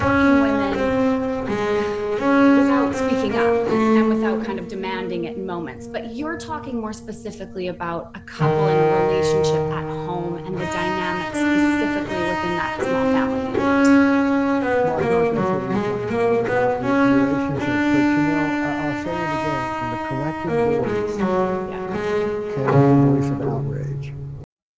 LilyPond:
\new Staff \with { instrumentName = "double bass" } { \time 4/4 \tempo 4 = 82 cis'4 c'4 gis4 cis'4 | c'8 ais8 a4 ais2~ | ais2.~ ais8 dis8~ | dis2~ dis8 dis'4 d'8~ |
d'8 dis'4 c'4 cis'4. | b8 ais8 fis8 gis8 ais8 b8 cis'4 | d'2 dis'2 | ais8 gis8 fis4 gis4 cis4 | }